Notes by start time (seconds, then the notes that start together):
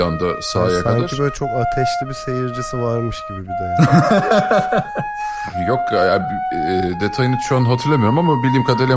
0.00 D#5
1.40 F5
2.03 D#5
3.47 F5
4.15 F#5
4.81 G#5
5.52 F5
6.18 F#5
6.91 G#5
7.57 A#5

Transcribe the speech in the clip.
anda sahaya sanki kadar. böyle çok ateşli bir seyircisi varmış gibi bir de. Yani. Yok ya, e, detayını şu an hatırlamıyorum ama bildiğim kadarıyla